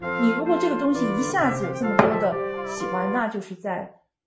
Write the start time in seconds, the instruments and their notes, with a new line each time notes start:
0.00 tuba F3, trombone C4, horn A4, trumpet F5
0.44 trombone F4, trumpet C5
0.90 tuba E3, horn B4, trumpet D5
1.15 tuba D3
1.36 tuba C3, trombone G4, horn C5, trumpet E5
1.62 trumpet F5
1.74 trumpet G5
1.82 tuba F3, trombone A4, trumpet F5
2.10 trumpet E5
2.31 tuba G3, trombone G4, trumpet D5
2.56 trombone F4
2.65 trombone E4
2.79 trombone F4, horn B4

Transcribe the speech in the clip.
你如果这个东西一下子有这么多的喜欢，那就是在。